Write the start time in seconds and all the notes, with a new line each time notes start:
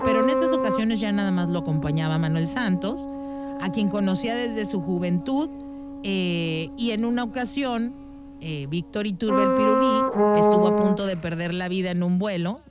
0.00 C4
0.83 C#4
9.27 C4
10.14 G#3